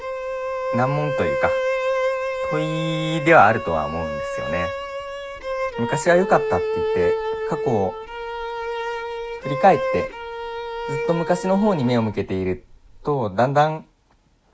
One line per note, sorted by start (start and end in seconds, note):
0.00 3.37 C5
3.38 5.40 C#5
5.41 5.72 C5
5.72 6.06 A#4
6.06 8.06 A4
8.06 9.41 A#4
9.41 10.09 C5
10.11 12.13 A#4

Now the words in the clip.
難問というか、問いではあるとは思うんですよね。昔は良かったって言って、過去を振り返って、ずっと昔の方に目を向けていると、だんだん、